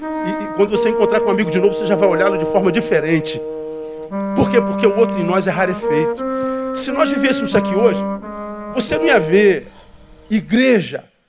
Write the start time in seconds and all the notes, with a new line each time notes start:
0.00 D#4
0.72 A#3
1.40 D#3
4.10 G3
5.47 G#3
5.80 A#3
6.16 C4
6.85 C#4
7.50 G3
8.20 G#3
8.87 D#3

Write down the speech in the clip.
e, e quando você encontrar com um amigo de novo, você já vai olhá-lo de forma diferente. Por quê? Porque o outro em nós é rarefeito. Se nós vivêssemos aqui hoje, você não ia ver igreja